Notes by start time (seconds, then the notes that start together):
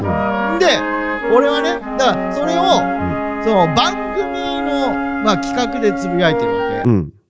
0.00 G3 A#3 A#4 D#5
0.29 C#5
0.59 G#3 D#4 G#4 C5
1.19 A#3 C#4 C#5
1.51 G4
1.80 G#3 C4 G#4 D#5
2.08 F#3
2.38 F3 C#4 F5
2.69 F#3
2.96 G#3 D#5
3.58 C4
4.17 C#3 C#4 F5
5.65 C#4
6.23 A#3 A#4
6.58 G5